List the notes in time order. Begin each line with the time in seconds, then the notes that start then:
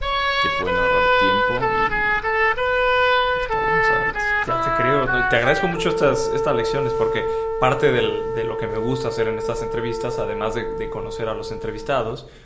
0.01 C#5
0.66 B4
1.60 A4
1.89 G#4
2.22 A4
2.56 B4
3.49 A4
4.13 G#4
4.47 E4
5.06 F#4
5.43 G4
5.75 A4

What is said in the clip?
te pueden ahorrar tiempo y, y está bueno saberlas. Ya te creo, te agradezco mucho estas, estas lecciones porque parte de lo que me gusta hacer en estas entrevistas, además de, conocer a los entrevistados